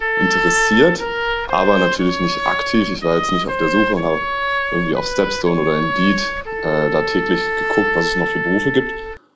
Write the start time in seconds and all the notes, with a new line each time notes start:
0.00 A4
0.98 A#4
1.49 C5
1.98 C#5
3.01 D#5
3.47 C5
3.96 C#5
4.95 B4
5.45 C#5
6.45 A4